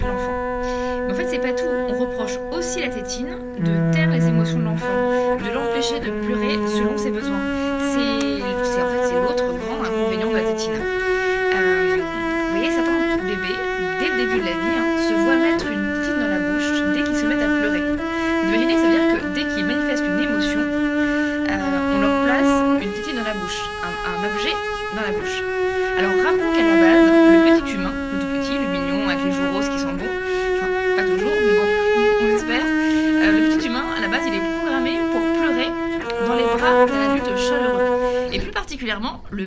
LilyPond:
\new Staff \with { instrumentName = "cello" } { \time 4/4 \tempo 4 = 50 b2. e4 | b8 ais8 gis4 cis'4 b4 | a4 fis'4 e'4 fis'4 | e'4 d'2 e'4 |
d'2 cis'4 gis'4~ | gis'4 fis'4 e'4 cis'4~ | cis'4 fis'4 gis'4 dis'4 | e'2 ais8 b16 cis'16 b4 | }